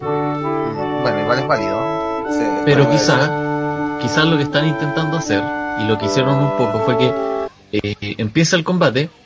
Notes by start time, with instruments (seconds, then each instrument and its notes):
0.00 tuba D3, saxophone D4 F#4, clarinet A4
0.38 saxophone E4 G4
0.71 tuba D4, saxophone F#4 A4
0.78 clarinet D5
1.48 tuba C#4, saxophone E4, clarinet E5
2.23 tuba D4, saxophone D4, clarinet F#5
3.01 tuba D3
3.74 tuba D4
4.49 tuba C#4, saxophone E4, clarinet G5
5.24 tuba D4, saxophone D4, clarinet F#5
5.99 tuba G3, saxophone B4, clarinet E5
6.74 tuba A3, saxophone C#4 A4
7.11 saxophone G4